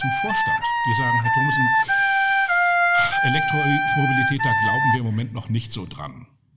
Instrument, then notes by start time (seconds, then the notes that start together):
trumpet
0.00 G5
0.28 A5
0.61 A#5
1.23 A5
1.87 G5
2.48 F5
3.11 G5
4.38 A5